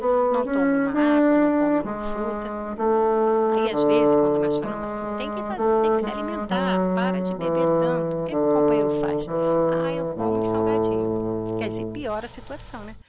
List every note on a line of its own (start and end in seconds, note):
0.00 0.44 B3
0.44 0.90 C#4
0.93 1.84 D4
1.84 2.76 G#3
2.77 3.69 A3
3.71 4.62 D3
4.62 5.55 G#3
5.56 6.00 A3
6.00 6.47 G#3
6.49 7.38 F#3
7.38 8.30 E3
8.30 9.22 D3
9.26 10.15 E3
10.15 12.00 A2